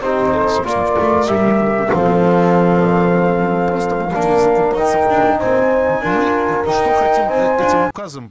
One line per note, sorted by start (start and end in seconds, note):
0.00 0.63 C4
0.00 0.64 D#4
0.00 0.32 G4
0.00 0.64 C5
0.32 0.64 A4
0.64 0.96 A#3
0.64 1.27 F4
0.64 1.93 A#4
0.64 1.27 D5
0.98 1.26 A3
1.26 1.90 G3
1.26 1.89 G4
1.26 1.90 E5
1.89 4.14 F3
1.89 4.10 C4
1.89 4.10 A4
1.89 4.74 F5
4.10 4.73 A#3
4.10 4.76 D4
4.10 5.37 A#4
4.73 5.05 D#4
4.73 6.04 D#4
4.73 5.37 G5
5.09 5.40 D4
5.37 6.00 C4
5.37 6.02 C5
5.37 6.64 G#5
6.00 6.64 D4
6.00 6.65 F4
6.00 7.25 A#4
6.65 7.57 D#4
6.65 7.28 D#4
6.65 7.28 G5
7.25 7.59 C4
7.25 7.89 C5
7.25 7.91 G#5
7.57 7.91 D4
7.57 7.88 F4